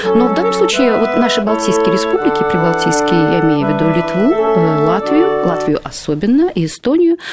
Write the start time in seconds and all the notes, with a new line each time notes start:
0.00 F#3 C#4 A4
0.70 G#3 B3 B4 E5
1.43 A3 E4 A4 C#5
2.16 D3 D4 F#5
2.53 E3
2.88 D3
3.59 G3 B4 E5
3.96 E3
4.28 A3 C#4 A4
4.99 D3 F#4 D5